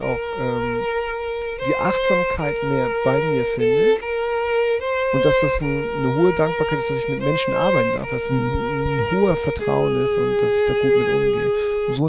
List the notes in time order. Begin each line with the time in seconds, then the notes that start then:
0.00 A#4
1.58 C5
2.39 A#4
3.59 A4
4.01 A#4
4.80 C5
5.61 A#4
7.19 C5
8.03 A#4
9.59 G#4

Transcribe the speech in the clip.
auch ähm, die Achtsamkeit mehr bei mir finde und dass das ein, eine hohe Dankbarkeit ist, dass ich mit Menschen arbeiten darf, dass ein, mhm. ein hoher Vertrauen ist und dass ich da gut mit umgehe. Und so